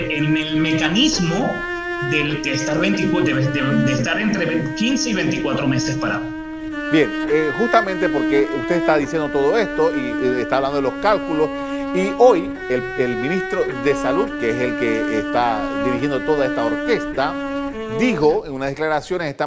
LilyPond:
\new Staff \with { instrumentName = "cello" } { \time 4/4 \tempo 4 = 105 dis'2 g'8 f'4. | dis'2 d'4 dis'4~ | dis'2.~ dis'8. d'16~ | d'16 dis'8 f'4 dis'4 e'4 d'16~ |
d'2~ d'8. cis'4~ cis'16~ | cis'2 fis'2 | cis'4 d'2 cis'4 | d'2 cis'4 a4 | }